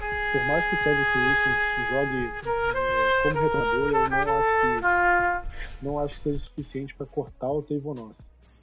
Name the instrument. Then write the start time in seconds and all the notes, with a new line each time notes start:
oboe
0.00 G#4
2.45 A#4
2.74 C5
3.34 A#4
3.92 A4
4.10 G4
4.25 A4
4.82 F4